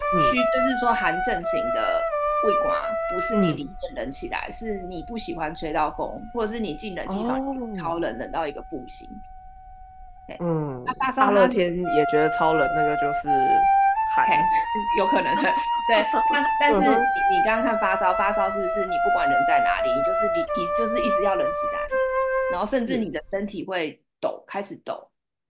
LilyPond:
\new Staff \with { instrumentName = "flute" } { \time 4/4 \tempo 4 = 85 d''8 e''8 fis''4 e''4 d''4 | e''4 fis''2.~ | fis''1~ | fis''1~ |
fis''8. f''2 g''4 a''16~ | a''8. ais''2 a''4 g''16~ | g''8. e''2 f''4~ f''16 | e''4 d''2 c''4 | }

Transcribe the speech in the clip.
虚嗯就是说寒症型的胃管，不是你里嗯，面冷起来，是你不喜欢吹到风，或者是你进冷气房超哦，冷，冷到一个不行。对，那嗯，大热天也觉得超冷，那个就是。有可能的，对。那 但是你刚刚看发烧，发烧是不是你不管人在哪里，你就是你你就是一直要冷起来，然后甚至你，的身体会抖，开始抖，